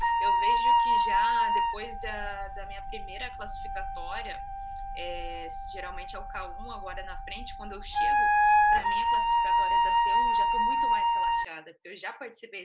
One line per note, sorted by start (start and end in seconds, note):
0.00 1.75 A#5
1.75 7.91 G5
7.91 8.79 G#5
8.83 11.45 A#5